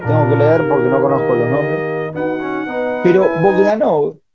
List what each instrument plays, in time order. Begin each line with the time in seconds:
0.00 tuba A#2, trombone D4, horn F4, trumpet A#4
0.51 tuba D#3, trombone A#3, horn G4
1.08 trumpet D#5
2.12 trombone B3, tuba D#4, horn F#4, trumpet F#5
2.41 trombone C#4
2.65 tuba B3, trombone D#4, horn B4
3.16 trombone E4, tuba E4, trumpet G#5
3.46 tuba D#4, trombone D#4